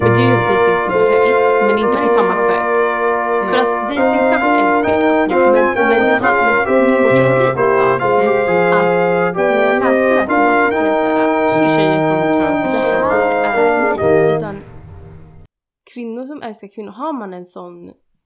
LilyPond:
<<
  \new Staff \with { instrumentName = "trumpet" } { \time 4/4 \tempo 4 = 133 d''2 f''2 | d''1~ | d''8. f''2 g''4 f''16~ | f''16 gis''8 g''4 f''4 e''4~ e''16~ |
e''8. c''4 f''2~ f''16~ | f''8. g''4 dis''4 f''4 g''16~ | g''1~ | g''4 f''2 dis''4 | }
  \new Staff \with { instrumentName = "horn" } { \time 4/4 ais'2 c''2 | ais'1~ | ais'8. c''4 ais'2 c''16~ | c''8. ais'4 gis'8 ais'8 c''4~ c''16~ |
c''8. g'4 c''2~ c''16~ | c''8. d''4 c''4 ais'4~ ais'16~ | ais'1 | c''2 ais'8 gis'8 g'4 | }
  \new Staff \with { instrumentName = "trombone" } { \time 4/4 f'1~ | f'1~ | f'8. dis'4 f'4 dis'4 c'16~ | c'8. cis'8 dis'8 f'4 g'4~ g'16~ |
g'8. e'4 f'8 g'8 gis'4~ gis'16~ | gis'8. g'2 f'4 dis'16~ | dis'1~ | dis'2 d'4 ais4 | }
  \new Staff \with { instrumentName = "tuba" } { \time 4/4 ais,4 ais4 a2 | ais1~ | ais8. c'4 d'4 dis'4 f'16~ | f'8. ais8 c'8 cis'4 c'4 c16~ |
c8. ais4 gis4 f4~ f16~ | f8. b4 c'4 d'4 dis'16~ | dis'4. dis4. dis'8 d'8 | c'8 ais8 gis4 ais4 dis4 | }
>>